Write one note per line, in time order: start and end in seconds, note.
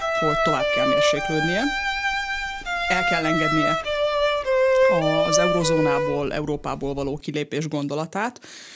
0.00 0.58 E5
0.58 1.16 D5
1.16 2.64 G5
2.65 3.23 F5
3.23 3.82 E5
3.84 4.43 D5
4.44 5.01 C5
5.01 5.60 D5
5.61 6.21 B4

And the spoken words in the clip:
hogy tovább kell mérséklődnie, el kell engednie az eurozónából, Európából való kilépés gondolatát.